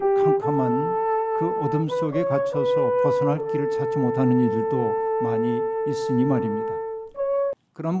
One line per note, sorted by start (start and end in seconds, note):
0.00 0.41 G4
0.41 1.88 A4
1.88 2.09 B4
2.11 2.52 C#5
2.52 3.36 B4
3.36 7.14 A4
7.14 7.53 C#5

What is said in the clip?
캄캄한 그 어둠 속에 갇혀서 벗어날 길을 찾지 못하는 이들도 많이 있으니 말입니다. 그런